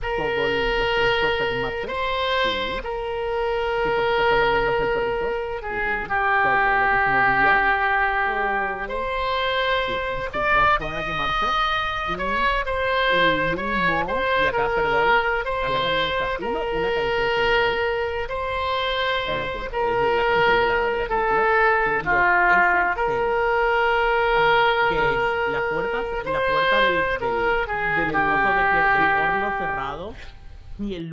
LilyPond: \new Staff \with { instrumentName = "oboe" } { \time 4/4 \tempo 4 = 64 ais'2 c''4 ais'4~ | ais'2 gis'8 g'4.~ | g'4. c''4. d''8 dis''8~ | dis''4 cis''8 c''4 cis''8 c''8 ais'8~ |
ais'8 c''4 ais'2 c''8~ | c''4 ais'4. a'4 f'8~ | f'8 ais'2.~ ais'8 | c''4 ais'8 gis'8 g'2 | }